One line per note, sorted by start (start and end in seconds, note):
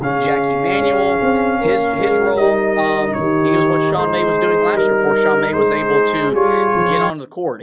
0.00 0.79 C#3
0.00 2.37 C#4
0.00 1.59 G#4
0.00 2.36 F5
0.79 1.19 C#4
1.21 1.60 C4
1.61 1.98 A#3
1.61 3.19 A#4
1.98 2.35 G#3
2.35 3.14 G3
2.35 6.32 D#4
2.35 3.13 D#5
3.13 3.95 D#3
3.13 3.97 G4
3.13 3.92 C#5
3.96 4.73 G#3
3.96 4.76 G#4
3.96 4.76 C5
4.73 5.52 G3
4.73 5.52 A#4
5.52 6.33 G#3
5.52 7.10 G#4
5.52 6.31 C5
6.33 6.72 G3
6.33 7.10 F4
6.33 7.10 C#5
6.75 7.10 F3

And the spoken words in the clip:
Jackie Manuel, his his role, um, he was what Sean May was doing last year before Sean May was able to get onto the court.